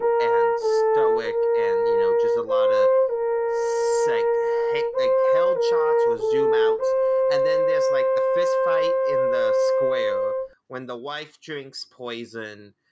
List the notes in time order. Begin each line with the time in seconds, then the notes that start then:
0.00 A#4
0.61 A4
1.24 A#4
2.47 C5
3.09 A#4
4.93 C5
5.55 A#4
6.19 A4
6.79 C5